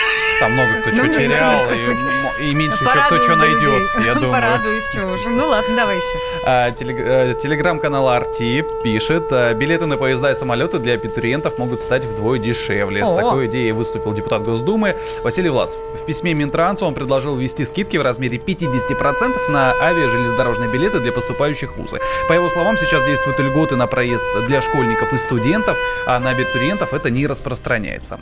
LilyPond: \new Staff \with { instrumentName = "oboe" } { \time 4/4 \tempo 4 = 71 a'4. b'8 cis''4 d''4~ | d''4 cis''4 b'2 | a'1~ | a'1~ |
a'1~ | a'2 b'2~ | b'2 c''2~ | c''8 b'8 a'4 b'4 c''4 | }